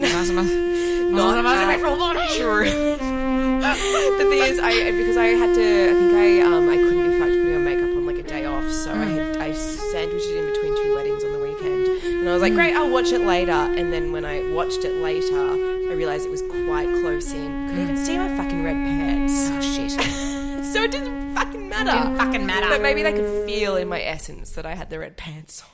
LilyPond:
\new Staff \with { instrumentName = "viola" } { \time 4/4 \tempo 4 = 80 f'2. dis'8 d'8 | c'4 g'4 f'2~ | f'2. dis'4~ | dis'4 gis'2~ gis'8 fis'8 |
f'2. fis'4~ | fis'2 f'4 cis'4~ | cis'1~ | cis'4 c'4 gis2 | }